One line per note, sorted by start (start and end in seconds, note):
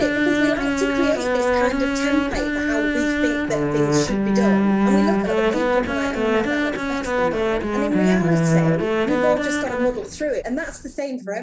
0.00 0.56 D4
0.56 1.15 C#4
1.15 1.71 B3
1.71 2.30 C#4
2.34 3.48 D4
3.48 4.07 D3
4.08 5.26 G3
5.26 5.53 A3
5.53 5.82 B3
5.86 6.14 C#4
6.14 6.44 A3
6.44 6.73 D4
6.76 7.04 C#4
7.04 7.32 B3
7.32 7.61 A3
7.61 7.91 G#3
7.94 8.21 F#3
8.21 8.79 E3
8.79 9.08 A3
9.08 9.37 B3
9.37 9.66 D4
9.68 9.97 B3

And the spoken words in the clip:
it? Because we like to create this kind of template for how we think that things should be done. And we look at mm. other people and we're like, oh no, that looks better than mine. And in reality, we've all just got to muddle through it. And that's the same for mm.